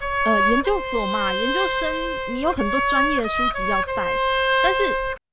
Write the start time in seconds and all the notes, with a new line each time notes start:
0.00 C#5
0.63 C5
2.57 C#5
3.23 D#5
3.54 C#5
3.87 C5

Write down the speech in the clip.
呃研究所嘛，研究生你有很多专业的书籍要带，但是。